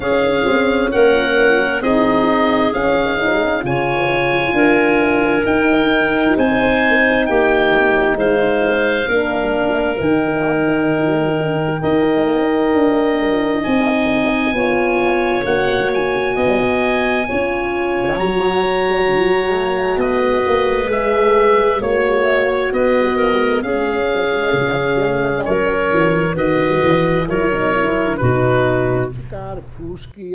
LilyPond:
<<
  \new Staff \with { instrumentName = "oboe" } { \time 4/4 \tempo 4 = 66 f''4 fis''4 dis''4 f''4 | gis''2 g''4 gis''4 | g''4 f''2 g''4~ | g''2. gis''4~ |
gis''4 fis''8 gis''2~ gis''8 | ais''2 dis''4 e''4 | cis''4 dis''4 f''2 | cis''4 dis''4 cis''4 b'4 | }
  \new Staff \with { instrumentName = "clarinet" } { \time 4/4 gis'4 ais'4 gis'2 | cis''4 ais'2 c''4 | g'4 c''4 ais'2~ | ais'4 dis''2. |
cis''2 dis''4 cis''4~ | cis''2 b'2 | cis''4 b'8 ais'8 gis'2 | ais'4 b'4 ais'4 fis'4 | }
  \new Staff \with { instrumentName = "horn" } { \time 4/4 cis'2 dis'4 cis'8 dis'8 | f'2 dis'2~ | dis'2 d'4 dis'4~ | dis'4 ais'2 dis'4 |
f'4 fis'2 f'4 | fis'2. gis'4 | fis'2 cis'2~ | cis'4 fis'4 e'16 dis'16 e'8 dis'4 | }
  \new Staff \with { instrumentName = "tuba" } { \time 4/4 cis'8 c'8 ais4 c'4 cis'4 | cis4 d'4 dis'4 c'4 | ais4 gis4 ais4 dis4~ | dis4 dis'4 d'4 c'4 |
b4 ais4 b4 cis'4 | fis2 b8 ais8 gis4 | ais4 b4 cis'4 cis4 | fis8 e8 dis8 e8 fis4 b,4 | }
>>